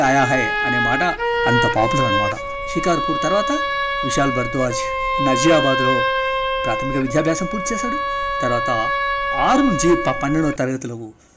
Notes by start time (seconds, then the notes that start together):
0.02 G#4
1.18 A#4
1.75 C5
2.35 C#5
4.69 C5
7.05 C#5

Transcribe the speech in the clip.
ఆయా హై అనే మాట అంత పాపులర్ అనమాట షికార్పూర్ తర్వాత విశాల్ భరద్వాజ్ నజియాబాద్లో ప్రాథమిక విద్యాభ్యాసం పూర్తి చేశాడు. తర్వాత ఆరు నుంచి పన్నెండవ తరగతులకు